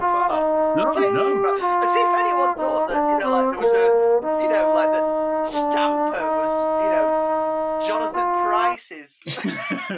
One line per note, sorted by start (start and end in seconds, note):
0.00 0.30 F4
0.30 0.95 D#4
0.95 1.60 G4
1.60 2.56 F4
2.56 2.89 D#4
2.92 3.22 D4
3.22 3.55 C4
3.59 4.22 A#3
4.22 5.52 D#4
5.52 6.17 D4
6.17 8.13 D#4
8.13 8.75 F4